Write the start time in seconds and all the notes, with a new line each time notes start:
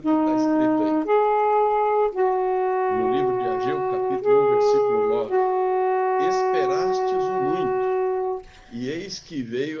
0.00 D#4
1.05 G#4
2.11 F#4
4.21 G#4
5.26 F#4